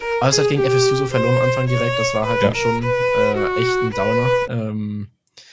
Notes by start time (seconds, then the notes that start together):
0.00 A#4
0.30 G#4
0.56 G4
1.10 C5
1.66 C#5
2.22 B4
2.53 A#4
2.81 B4
3.34 F#4
3.91 B4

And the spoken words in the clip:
Aber es hat gegen FSU so verloren am Anfang direkt. Das war halt Ja. dann schon äh, echt ein Downer. Ähm,